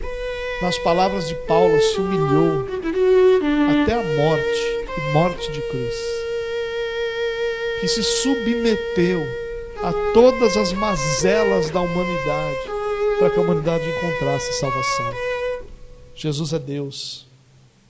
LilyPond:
\new Staff \with { instrumentName = "viola" } { \time 4/4 \tempo 4 = 123 b'2. a'4 | g'4. fis'16 e'16 fis'4 d'4 | ais'2 c''4 ais'4~ | ais'1~ |
ais'1 | gis'4 c''4 cis''8 c''8 ais'4 | c''2 gis'2 | b'2 cis''4 b'4 | }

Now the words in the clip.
nas palavras de Paulo, se humilhou até a morte e morte de cruz, que se submeteu a todas as mazelas da humanidade, para que a humanidade encontrasse salvação. Jesus é Deus.